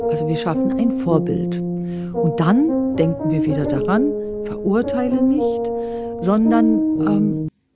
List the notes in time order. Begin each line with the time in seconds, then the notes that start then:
0.00 A#3
0.53 C4
1.07 F3
2.14 A#3
2.68 C4
2.95 C#4
3.19 D#4
3.49 C#4
3.63 D4
3.74 G#3
4.83 C#4
5.11 C4
5.37 A#3
6.44 D#4
6.95 D#3